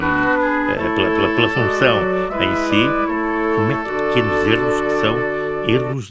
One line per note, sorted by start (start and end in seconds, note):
0.00 0.73 B3
0.00 0.76 D4
0.00 0.37 F#4
0.00 0.77 B4
0.41 0.77 G#4
0.74 1.51 A3
0.74 1.54 E4
0.74 2.31 A4
0.74 1.53 C#5
1.53 1.93 G#3
1.53 2.33 F#4
1.53 2.29 D5
1.94 2.29 F#3
2.29 3.06 G#3
2.29 3.84 E4
2.29 3.08 B4
2.29 2.68 E5
2.68 3.06 D5
3.06 3.85 A3
3.06 5.94 A4
3.06 3.83 C#5
3.83 5.94 D3
3.83 5.94 F#4
3.83 5.94 D5